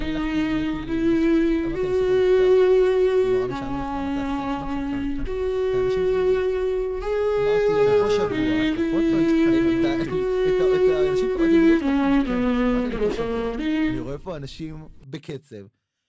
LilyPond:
\new Staff \with { instrumentName = "viola" } { \time 4/4 \tempo 4 = 137 dis'2 e'2 | fis'1 | cis'1 | fis'1 |
gis'2. dis'4 | e'2. fis'4~ | fis'2 e'4 cis'4 | b4. ais16 gis16 ais4 dis'4 | }